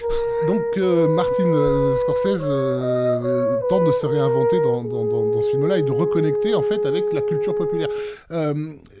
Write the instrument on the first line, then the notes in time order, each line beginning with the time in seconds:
horn
0.00 A#4
0.80 B4
2.39 C#5
2.80 D#5
3.21 C#5
3.61 B4
4.00 A#4
4.81 G#4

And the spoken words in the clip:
Donc euh, Martin euh, Scorsese euh, tente de se réinventer dans, dans, dans, dans ce film-là et de reconnecter en fait avec la culture populaire. Euh,